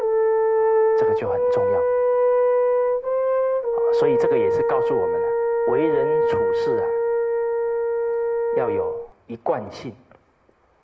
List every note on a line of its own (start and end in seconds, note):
0.00 1.21 A4
1.24 3.03 B4
3.03 3.63 C5
3.63 9.09 A#4